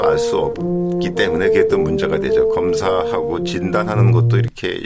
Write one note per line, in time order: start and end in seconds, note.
0.00 0.56 A#3
0.57 1.13 F3
1.15 1.41 A#3
1.41 1.69 A3
1.69 2.26 G3
2.26 2.82 A3
2.83 3.36 A#3
3.36 3.93 F3
3.94 4.48 A#2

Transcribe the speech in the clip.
알수 없기 때문에 그게 또 문제가 되죠. 검사하고 진단하는 것도 이렇게